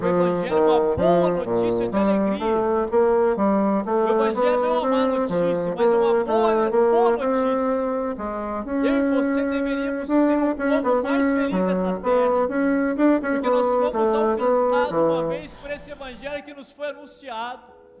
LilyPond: \new Staff \with { instrumentName = "bassoon" } { \time 4/4 \tempo 4 = 125 f4 dis4 f4 ais,4 | g4 a4 ais4 g4 | a4 b4 c'4 f4 | ais4 a4 ais4 c'4~ |
c'4 gis4 cis'2~ | cis'4 d'4 cis'8 b8 cis'4 | fis4 b4 cis'4 d'8 cis'8 | b4 a4 b4 e4 | }